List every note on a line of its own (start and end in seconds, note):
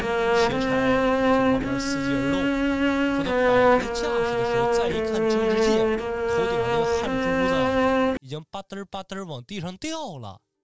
0.00 0.51 A#3
0.51 1.60 C4
1.63 3.25 C#4
3.25 3.80 B3
3.81 4.90 A#3
4.91 5.99 A3
5.99 7.05 A#3
7.05 8.14 C4